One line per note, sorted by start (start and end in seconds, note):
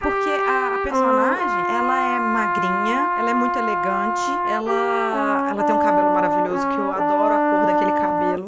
0.01 0.90 G4
0.90 1.37 C4
1.37 4.63 F4
4.66 5.12 G4
5.12 5.56 C#4
5.56 6.49 D4
6.49 6.96 C#4
6.98 8.37 D4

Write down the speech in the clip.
Porque a, a personagem, ela é magrinha, ela é muito elegante, ela, ela tem um cabelo maravilhoso que eu adoro a cor daquele cabelo.